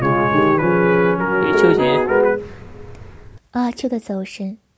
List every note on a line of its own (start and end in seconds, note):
0.00 0.31 C#3
0.00 0.59 G#3
0.00 0.29 F4
0.00 0.58 C#5
0.31 0.61 D#3
0.31 0.62 G4
0.58 1.18 F3
0.58 1.76 C#4
0.58 1.18 G#4
0.58 1.17 B4
1.18 1.47 F#3
1.18 2.36 F#4
1.18 1.78 A#4
1.52 1.79 G#3
1.76 2.08 B3
1.76 2.06 D#4
1.76 2.07 G#4
2.07 2.37 G#3
2.07 2.37 B3
2.07 2.22 A#4
2.23 2.38 B4